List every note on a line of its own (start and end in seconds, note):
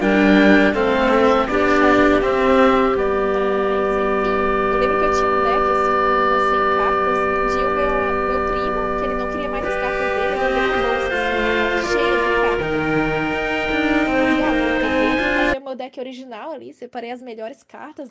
0.00 0.73 G3
0.00 0.74 D4
0.00 0.73 A#4
0.00 0.74 G5
0.73 1.47 A3
0.73 1.48 C4
0.73 1.47 A4
0.73 1.10 F5
1.10 1.47 E5
1.47 2.22 B3
1.47 2.21 D4
1.47 9.63 G4
1.47 2.21 D5
2.21 2.95 C4
2.21 2.96 E5
2.95 10.35 G3
2.95 9.62 B3
2.95 10.38 D5
9.63 11.10 G4
9.63 10.37 B4
10.35 10.72 C4
10.35 11.86 C5
10.35 11.09 D#5
10.74 11.11 A#3
11.09 11.85 A3
11.09 12.58 F4
11.09 11.83 F5
11.83 12.59 A#3
11.83 14.09 A#4
11.83 12.57 D5
12.58 13.31 D#3
12.58 15.18 D#4
12.58 14.80 G5
13.31 13.69 D#4
13.71 14.06 D4
14.06 14.43 C4
14.06 15.54 C5
14.47 14.81 A#3
14.81 15.18 C4
14.81 15.54 G#5
15.18 15.54 D4
15.18 15.54 F4